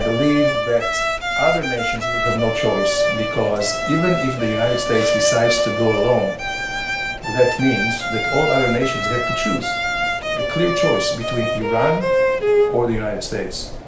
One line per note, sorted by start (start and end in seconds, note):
0.00 0.79 D5
0.79 1.19 E5
1.20 1.60 F5
1.62 1.77 G5
1.77 1.97 F5
2.00 2.38 E5
2.38 3.58 D5
3.60 4.39 E5
4.39 6.38 D5
6.38 7.18 G5
7.23 7.59 A5
7.59 7.99 G5
8.00 8.80 F5
8.80 9.60 E5
9.61 10.21 F5
10.21 10.38 D#5
10.38 11.18 D5
11.20 11.60 D#5
11.61 12.00 A#4
12.00 12.40 C5
12.40 12.80 G#4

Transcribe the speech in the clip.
believe that other nations will have no choice because even if the United States decides to go alone, that means that all other nations have to choose a clear choice between Iran or the United States.